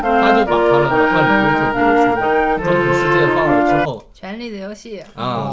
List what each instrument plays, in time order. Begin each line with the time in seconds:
0.00 bassoon A3, clarinet C4, oboe C5, flute F5
0.45 bassoon A#3, clarinet F4, oboe A#4, flute D5
0.88 bassoon D#3, clarinet D#4, flute G5
1.10 bassoon F3
1.27 bassoon G3
1.52 bassoon G#3
1.72 bassoon A#3, clarinet D4, flute F5
2.15 bassoon D#3, clarinet D#4, flute G5
2.57 bassoon F3, clarinet F4, oboe A4, flute C5
3.05 bassoon F4
3.25 bassoon D#4
3.44 bassoon D4, flute F5
3.67 oboe B4